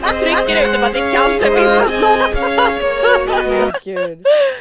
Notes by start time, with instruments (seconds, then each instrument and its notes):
0.00 cello C4, viola G#4, violin C5 D#5
0.46 cello G#3, violin F#5
0.92 cello C#4, violin C#5 F5
1.39 cello G#3, violin C5 D#5
1.85 cello C4, violin D#5 G#5
2.33 cello C#4, violin C#5 F5
2.80 cello A#3, violin C#5
3.03 viola F#4
3.27 cello B3, violin B4 D#5
3.47 violin A#4